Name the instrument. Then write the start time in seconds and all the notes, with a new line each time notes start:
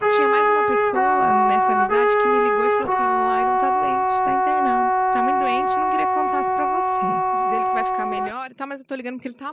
trombone
0.01 G#4
0.94 F#4
1.89 G#4
2.87 F#4